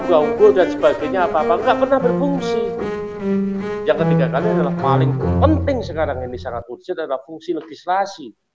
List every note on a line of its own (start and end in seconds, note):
0.00 0.20 C4
0.20 0.38 A#3
0.38 0.58 C4
0.58 0.78 D4
0.82 0.99 D#4
0.99 1.18 C4
1.18 1.38 G#3
1.38 1.58 A#3
1.62 2.00 C4
2.00 2.38 F3
2.38 2.78 A#3
2.81 3.20 G#3
3.20 3.60 G3
3.61 3.99 G#3
3.99 4.39 E3
4.40 4.80 F3
4.81 5.21 C3
5.21 5.61 F2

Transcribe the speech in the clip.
unggah-ungguh dan sebagainya apa-apa, nggak pernah berfungsi. Yang ketiga kali adalah paling penting sekarang ini sangat urgent adalah fungsi legislasi.